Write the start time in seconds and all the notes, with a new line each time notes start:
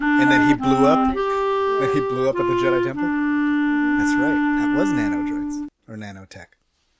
0.00 D4
0.58 C4
1.14 G4
2.32 F4
2.94 D4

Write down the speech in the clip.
And then he blew up. Yeah. That he blew up at the Jedi Temple. Mhm. That's right. That was nanodroids or nanotech.